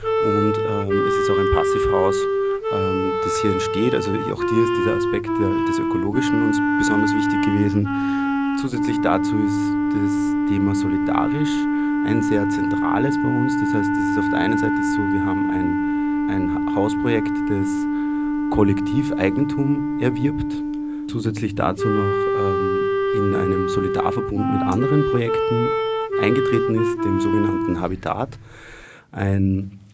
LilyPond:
\new Staff \with { instrumentName = "clarinet" } { \time 4/4 \tempo 4 = 69 a'4 g'2 a'4~ | a'4 f'4 e'4 d'4~ | d'4 cis'4 d'2~ | d'1~ |
d'1~ | d'1~ | d'4 g'2. | c'8 g'8 a'4 g'8. f'16 e'4 | }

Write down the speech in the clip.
Und ähm, es ist auch ein Passivhaus, ähm, das hier entsteht. Also auch hier ist dieser Aspekt der, des Ökologischen uns besonders wichtig gewesen. Zusätzlich dazu ist das Thema solidarisch ein sehr zentrales bei uns. Das heißt, es ist auf der einen Seite so, wir haben ein, ein Hausprojekt, das Kollektiveigentum erwirbt. Zusätzlich dazu noch ähm, in einem Solidarverbund mit anderen Projekten eingetreten ist, dem sogenannten Habitat, ein